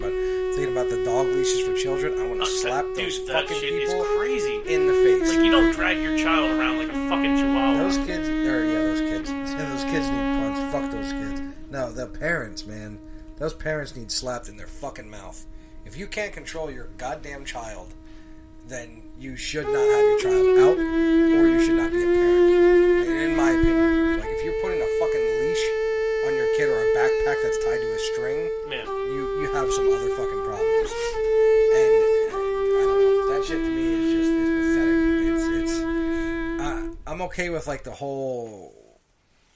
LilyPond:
\new Staff \with { instrumentName = "viola" } { \time 4/4 \tempo 4 = 52 fis'2. gis'4 | fis'8 e'8 dis'4 cis'4 dis'4 | cis'2 dis'2~ | dis'1~ |
dis'4 gis'8 fis'8 e'4 f'4 | e'4 a'2.~ | a'4 g'4. a'16 ais'16 a'4 | g'4 e'2. | }